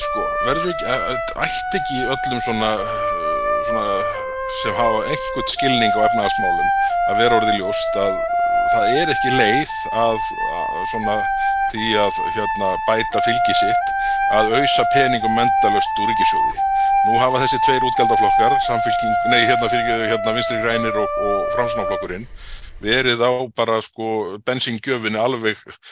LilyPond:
\new Staff \with { instrumentName = "flute" } { \time 4/4 \tempo 4 = 87 d''4 e''4 fis''2 | d''2 c''2 | f''4 g''4 f''4 e''4 | f''4 g''4 a''2 |
g''4 a''2 f''4 | g''4 f''4 g''4 a''4 | g''4 a''4 g''4 f''4~ | f''4 e''4 d''2 | }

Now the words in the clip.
sko? Verður ekki, ætti ekki öllum svona, uh, svona sem hafa einhvern skilning á efnaðasmálum að vera orðið ljóst að það er ekki leið að, að svona því að hérna, bæta fylgi sitt að auðsa peningum mendalöst úr ríkisjóði. Nú hafa þessi tveir útgjaldaflokkar, nei hérna fyrir hérna vinstri grænir og, og framsunaflokkurinn verið á bara sko bensíngjöfinni alveg